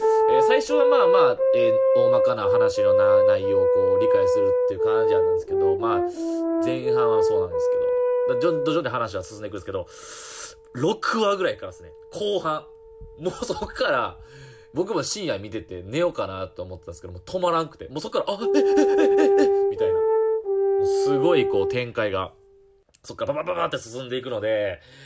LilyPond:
\new Staff \with { instrumentName = "horn" } { \time 4/4 \tempo 4 = 88 a'4 b'4 c''4. b'8 | c''4 b'2 a'4 | g'8 f'8 e'4 a'4 b'4~ | b'4 a'2.~ |
a'1~ | a'1~ | a'2. g'4~ | g'4 a'4 g'2 | }